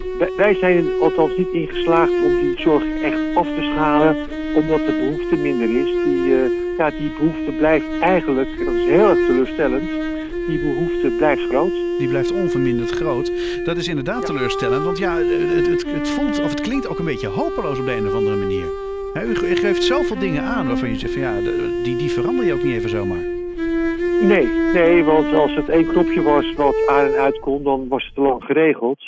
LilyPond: \new Staff \with { instrumentName = "viola" } { \time 4/4 \tempo 4 = 70 fis'2 f'4 dis'4 | d'4 dis'4 f'2 | dis'2 f'4 dis'4 | f'1~ |
f'8 g'4 f'4 d'4 g'8~ | g'2~ g'8 f'4 c'8~ | c'8 f'2. e'8 | f'8 e'8 d'4 e'4 a'4 | }